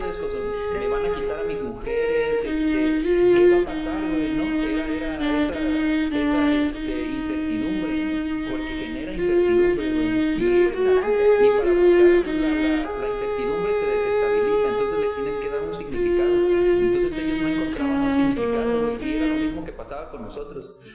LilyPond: \new Staff \with { instrumentName = "viola" } { \time 4/4 \tempo 4 = 98 gis'2. ais'4 | dis'4 f'4 dis'2~ | dis'8 d'8 dis'4 d'4 dis'4~ | dis'2. f'4 |
dis'4 f'8 fis'8 gis'4 f'4 | dis'4 gis'2.~ | gis'2 f'2 | dis'4 cis'4 ais4 dis'4 | }